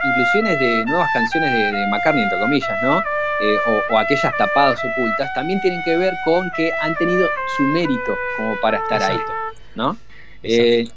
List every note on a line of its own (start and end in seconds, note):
0.00 0.41 F5
0.41 0.84 E5
0.86 1.30 A5
1.31 1.72 G5
1.72 2.59 F5
2.60 3.04 E5
3.04 3.89 D5
3.89 4.32 E5
4.32 4.75 D5
4.77 5.20 E5
5.22 6.52 F#5
6.52 6.95 E5
6.95 7.36 D5
7.36 7.80 C5
7.83 8.68 B4
8.68 9.55 A4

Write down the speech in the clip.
inclusiones de nuevas canciones de, McCartney, entre comillas, ¿no? Eh, o, aquellas tapadas ocultas, también tienen que ver con que han tenido su mérito como para estar ahí, ¿no? Eh,